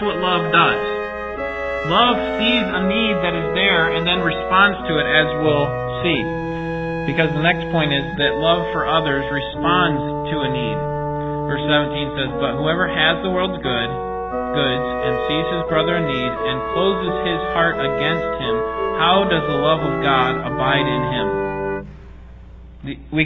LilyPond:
<<
  \new Staff \with { instrumentName = "trumpet" } { \time 4/4 \tempo 4 = 88 dis''2 e''4 fis''4 | e''2. dis''4~ | dis''4 gis''2. | a''2 fis''2~ |
fis''1~ | fis''4 dis''2 e''4 | cis''4 d''4 e''4 cis''4 | d''4 e''4 d''8 c''8 b'4 | }
  \new Staff \with { instrumentName = "horn" } { \time 4/4 c''2 cis''4 dis''4 | cis''4 b'4 cis''4 b'4~ | b'1 | cis''2 a'2~ |
a'2 cis''2 | ais'4 b'2. | a'2 b'4 a'4~ | a'4 g'4 fis'4 g'4 | }
  \new Staff \with { instrumentName = "trombone" } { \time 4/4 gis'2. a'4 | gis'2 fis'2~ | fis'4 e'2.~ | e'2 d'2~ |
d'2 cis'2 | fis'2. e'4~ | e'4 fis'4 e'2 | a8 b8 cis'4 d'2 | }
  \new Staff \with { instrumentName = "tuba" } { \time 4/4 gis2 cis'4 c'4 | cis'4 gis4 ais4 b4 | b,4 e2. | a2 d2~ |
d4 d'4 ais2 | fis4 b4 a4 gis4 | a8 g8 fis4 gis4 a8 g8 | fis4 e4 d4 g4 | }
>>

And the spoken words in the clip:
what love does. Love sees a need that is there and then responds to it, as we'll see. Because the next point is that love for others responds to a need. Verse 17 says, But whoever has the world's good, goods and sees his brother in need and closes his heart against him, how does the love of God abide in him? We